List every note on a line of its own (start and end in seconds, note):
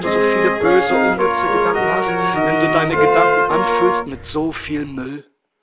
0.00 0.61 G#3
0.00 0.59 C4
0.00 1.15 G#4
0.00 0.61 D#5
0.61 0.90 C#4
0.61 0.88 C#4
0.61 1.18 F5
0.88 1.17 C4
0.88 1.18 D#4
1.17 1.45 A#3
1.17 1.74 F4
1.17 2.92 A#4
1.17 1.73 C#5
1.48 1.77 G#3
1.73 2.06 F#3
1.73 2.89 F#4
1.73 2.02 D#5
2.06 2.32 F3
2.06 2.34 C#5
2.32 2.90 D#3
2.32 2.92 D#5
2.91 3.48 A3
2.91 4.06 F4
2.91 3.48 C5
2.91 3.49 F5
3.48 4.06 A#3
3.48 4.06 A#4
3.48 4.07 C#5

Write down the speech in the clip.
du so viele böse, unnütze Gedanken hast, wenn du deine Gedanken anfüllst mit so viel Müll,